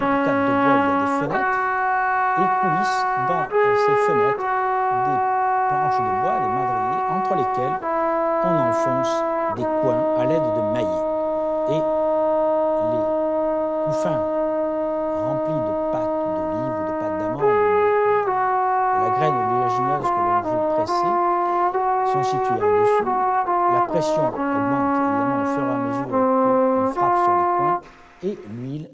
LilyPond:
\new Staff \with { instrumentName = "trombone" } { \time 4/4 \tempo 4 = 69 cis'4. fis'2~ fis'8 | gis'4 fis'2.~ | fis'4 e'2 dis'4~ | dis'1~ |
dis'1 | gis'4 fis'2 f'8 dis'8 | f'4 fis'4 gis'8 fis'8 f'8 dis'8 | cis'2 c'4 f'4 | }